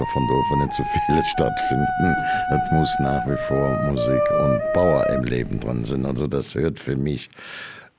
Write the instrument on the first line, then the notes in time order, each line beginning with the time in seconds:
flute
0.00 A#5
0.67 G#5
1.32 F#5
3.26 D#5
3.95 D5
4.58 D#5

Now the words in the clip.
Davon dürfen nicht so viele stattfinden. Es muss nach wie vor Musik und Power im Leben drin sein. Also das hört für mich äh,